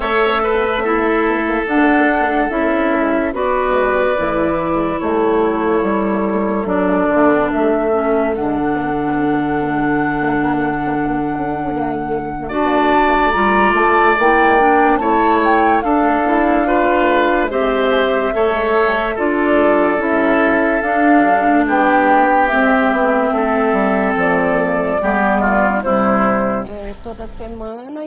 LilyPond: <<
  \new Staff \with { instrumentName = "flute" } { \time 4/4 \tempo 4 = 72 e''2 fis''4 e''4 | d''2 cis''2 | d''4 e''4 fis''2~ | fis''2. a''4 |
ais''8 a''8 g''4 a''8 g''8 f''4~ | f''4 e''2 d''4 | e''4 f''4 g''4 e''4~ | e''4 d''2 c''4 | }
  \new Staff \with { instrumentName = "oboe" } { \time 4/4 cis''8 b'8 a'2. | b'2 a'2~ | a'1~ | a'2. d''4~ |
d''2 cis''4 a'4 | b'4 c''4 cis''4 a'4~ | a'2 g'2 | a'2 g'8 f'8 e'4 | }
  \new Staff \with { instrumentName = "clarinet" } { \time 4/4 a'4 e'4 d'4 e'4 | fis'4 e'2. | d'4. cis'8 d'2~ | d'2. fis'4 |
f'4 e'8 d'8 e'4 d'8 e'8 | f'4 g'4 a'4 f'4 | e'4 d'2 c'4~ | c'2 b4 g4 | }
  \new Staff \with { instrumentName = "bassoon" } { \time 4/4 a2 d'4 cis'4 | b4 e4 a4 g4 | fis8 d8 a4 d2~ | d2. d'4 |
g8 a8 ais4 a4 d'4~ | d'4 c'4 a4 d'4 | cis'4 d'4 b4 c'8 b8 | a8 g8 f4 g4 c4 | }
>>